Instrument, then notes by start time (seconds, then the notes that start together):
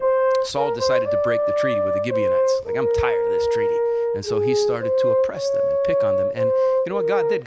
horn
0.00 C5
0.56 A#4
0.78 C5
1.05 D5
2.09 C5
2.65 A#4
4.24 G#4
4.79 C5
5.33 C#5
6.35 C5
6.90 A#4